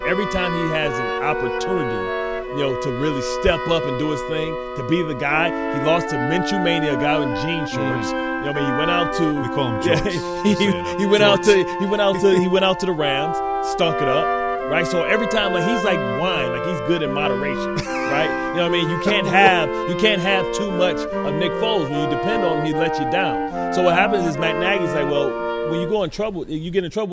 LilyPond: <<
  \new Staff \with { instrumentName = "flute" } { \time 4/4 \tempo 4 = 74 d''4 fis''4. e''8 dis''4~ | dis''2~ dis''8 e''4 fis''8~ | fis''8 e''8 g''2.~ | g''8 a''2.~ a''8 |
g''4 f''4 e''4 f''8 e''8 | d''2 c''2~ | c''4 d''2 f''4 | g''4 f''4 dis''4 d''4 | }
  \new Staff \with { instrumentName = "oboe" } { \time 4/4 b'4 cis''8 b'8 cis''4 b'4~ | b'2~ b'8 a'4.~ | a'8 b'4 c''4 d''4 c''8~ | c''1~ |
c''4 d''4 c''2~ | c''4 b'4 g'4 a'8 ais'8 | c''2 ais'2~ | ais'4 a'8 ais'8 c''8 a'8 ais'4 | }
  \new Staff \with { instrumentName = "clarinet" } { \time 4/4 fis'1~ | fis'2~ fis'8 e'4 d'8~ | d'4. e'4 d'8. g'16 e'8~ | e'8 f'2.~ f'8 |
g'2. f'8 g'8 | a'4 g'8 f'8 e'4 f'4~ | f'4. d'8 g'4 f'4 | dis'8 d'8 c'4 f'2 | }
  \new Staff \with { instrumentName = "bassoon" } { \time 4/4 b4 ais2 b4~ | b2~ b8 cis'4 d'8~ | d'4. c'4 b4 c'8~ | c'8 f2 f'4. |
e'4 b4 c'8 b8 a8 g8 | f4 g4 c4 f8 g8 | a8 f8 ais8 a8 g8 f8 dis8 d8 | dis4 f8 g8 a8 f8 ais4 | }
>>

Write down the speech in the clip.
Every time he has an opportunity, you know, to really step up and do his thing, to be the guy. He lost to Minshew Mania, a guy in jean mm-hmm. shorts. You know, what I mean, he went out to We call him Yeah, he, so you know. he went out to he went out to he went out to the Rams, stunk it up. Right, so every time, like he's like wine, like he's good in moderation, right? You know what I mean? You can't have you can't have too much of Nick Foles when you depend on him. He lets you down. So what happens is Matt Nagy's like, well, when you go in trouble, you get in trouble.